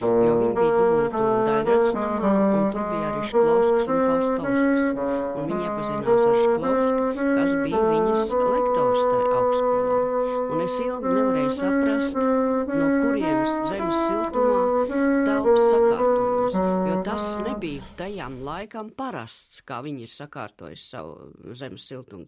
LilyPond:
\new Staff \with { instrumentName = "bassoon" } { \time 4/4 \tempo 4 = 109 ais,4 ais4 a4 ais8 gis8 | g4 gis4 ais4 c'4 | cis'4 cis4 gis4 ais4 | c'4 cis'4 a4 b4~ |
b1 | c'4 cis'4 c'4 cis'4 | dis'4 e'4 b4 cis'4 | ais4 b4 fis4 gis4 | }